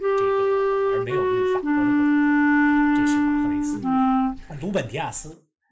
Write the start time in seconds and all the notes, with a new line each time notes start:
0.00 G4
1.06 F#4
1.62 D4
3.79 C4